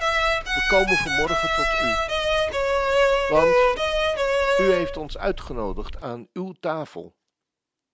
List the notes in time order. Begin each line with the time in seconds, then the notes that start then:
0.00 E5
0.46 F#5
0.87 G#5
1.06 F#5
1.27 E5
2.08 D#5
2.52 C#5
3.34 B4
3.77 D#5
4.16 C#5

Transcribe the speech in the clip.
we komen vanmorgen tot U, want U heeft ons uitgenodigd aan uw tafel.